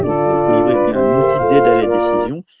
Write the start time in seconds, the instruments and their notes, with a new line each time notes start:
0.00 tuba D3, horn F4, saxophone A4, flute D5
0.47 tuba D4
0.70 saxophone B4
0.92 tuba C4, horn G4, saxophone C5, flute E5
1.17 tuba A#3
1.38 tuba A3, horn F4, flute F5
1.81 tuba A#3, saxophone A#4, flute D5